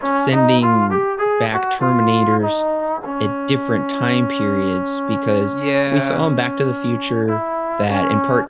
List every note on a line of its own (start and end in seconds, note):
0.01 0.32 C#4
0.32 0.62 D#4
0.62 0.90 F4
0.90 1.18 G4
1.18 1.48 G#4
1.53 1.80 F#4
1.80 2.41 F4
2.41 3.01 D#4
3.04 7.28 C#4
7.28 7.88 E4
7.89 8.47 C#4